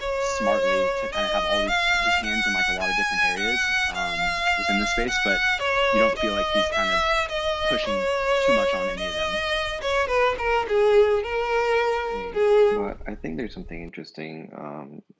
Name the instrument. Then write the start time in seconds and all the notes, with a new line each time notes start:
violin
0.00 C#5
1.12 D#5
1.67 F5
2.23 F#5
2.81 G#5
3.36 F#5
3.94 F5
5.07 F#5
5.59 C#5
6.16 D#5
6.72 E5
7.28 D#5
7.85 C#5
8.96 D#5
9.81 C#5
10.07 B4
10.38 A#4
10.67 G#4
11.22 A#4
12.32 G#4